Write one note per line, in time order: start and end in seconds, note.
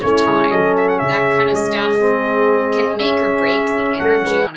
0.00 0.26 A3
0.00 1.99 C#4
0.00 0.51 E4
0.00 0.50 C#5
0.26 0.51 G#3
0.50 1.01 F#3
0.50 1.01 A4
0.50 0.74 D#5
0.77 0.88 E5
0.88 0.98 F#5
0.98 1.50 C#3
0.98 3.98 G#4
0.98 1.48 E5
1.52 3.00 G#3
1.52 2.98 D#5
1.99 2.98 C4
2.98 4.47 C#4
2.98 3.99 C#4
2.98 3.97 E5
3.98 4.24 A3
3.98 4.23 A4
3.98 4.47 F#5
4.24 4.47 G#3
4.24 4.47 B4